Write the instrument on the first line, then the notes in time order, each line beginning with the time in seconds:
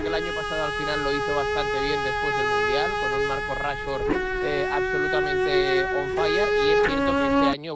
cello
0.00 G#4
4.14 F#4
6.17 G#4
6.87 C#4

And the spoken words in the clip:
que el año pasado al final lo hizo bastante bien después del Mundial, con un Marco Rashford eh, absolutamente on fire, y es cierto que este año,